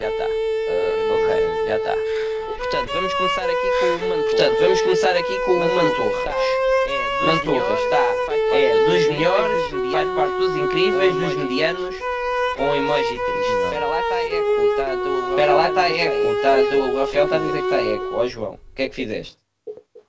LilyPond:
\new Staff \with { instrumentName = "violin" } { \time 4/4 \tempo 4 = 105 a'1~ | a'8 b'8 cis''4 b'4 a'4~ | a'4 b'2 c''4 | cis''4 b'4. a'4. |
b'4 fis'2.~ | fis'4 b'4 ais'4 b'4 | ais'4 gis'4 fis'2 | gis'2 fis'2 | }